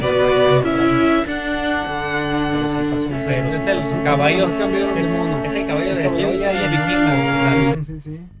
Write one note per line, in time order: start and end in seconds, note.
0.00 0.62 B3
0.00 0.63 F#4
0.00 0.63 B4
0.00 0.62 D5
0.62 1.24 C#4
0.62 1.25 E4
0.62 7.11 A4
0.62 1.26 E5
1.25 3.09 D4
1.25 1.86 D4
1.25 3.11 F#5
1.86 3.09 D3
3.09 6.52 A3
3.09 6.49 C#4
3.09 6.49 E5
6.49 7.13 D4
6.49 7.11 D4
6.49 7.72 F5
7.11 7.75 A#3
7.11 7.73 C#4
7.11 7.73 A#4